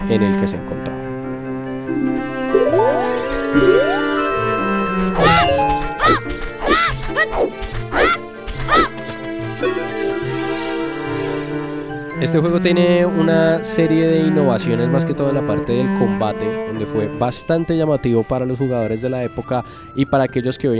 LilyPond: \new Staff \with { instrumentName = "cello" } { \time 4/4 \tempo 4 = 111 g4 c2. | c'4 b4 cis'4 d'4 | a8 g8 fis8 e8 d4 a4~ | a1~ |
a1 | d2~ d8 e8 fis4 | g4 a4 fis4 e4 | d4 g4 a4 d4 | }